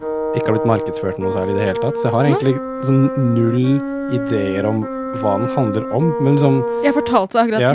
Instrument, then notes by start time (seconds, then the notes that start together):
bassoon
0.00 D#3
1.19 A#3
2.41 C4
3.61 C#4
4.80 C4
5.98 A#3